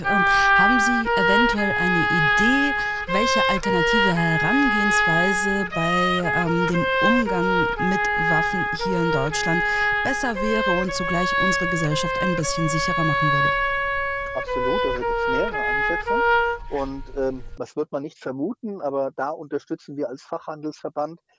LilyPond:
\new Staff \with { instrumentName = "oboe" } { \time 4/4 \tempo 4 = 116 g'2 ais'4 gis'4~ | gis'2 c''4 ais'4 | gis'2. dis''4 | gis'8 ais'8 c''4 ais'4 gis'4~ |
gis'4 ais'4 gis'2 | c''4 cis''2 c''4 | cis''1 | b'4 ais'4 gis'4 ais'4 | }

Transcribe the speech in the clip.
Ähm, haben Sie eventuell eine Idee, welche alternative Herangehensweise bei ähm, dem Umgang mit Waffen hier in Deutschland besser wäre und zugleich unsere Gesellschaft ein bisschen sicherer machen würde? Absolut, also da gibt es mehrere Ansätze und ähm, das wird man nicht vermuten, aber da unterstützen wir als Fachhandelsverband